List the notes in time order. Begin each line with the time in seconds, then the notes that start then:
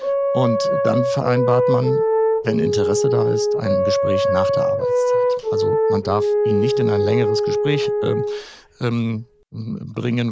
0.00 C#5
1.23 B4
1.83 A4
2.44 G#4
3.63 C#5
4.79 B4
5.43 A4
6.03 G#4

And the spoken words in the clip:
Und dann vereinbart man, wenn Interesse da ist, ein Gespräch nach der Arbeitszeit. Also man darf ihn nicht in ein längeres Gespräch ähm, ähm, bringen.